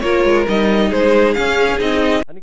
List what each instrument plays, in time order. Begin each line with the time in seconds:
0.00 cello A#3, viola F4, violin A#4 C#5
0.24 cello G#3
0.48 cello G3, viola D#4, violin D#5
0.89 cello G#3, violin G#4 C5
1.33 viola C#4, cello C#4, violin F5
1.78 cello C4, viola D#4, violin D#5